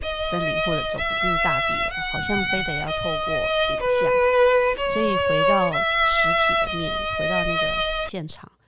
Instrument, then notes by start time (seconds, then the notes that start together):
violin
0.02 D#5
0.97 E5
1.90 F#5
2.87 D#5
3.80 B4
4.77 C#5
5.71 E5
6.65 D#5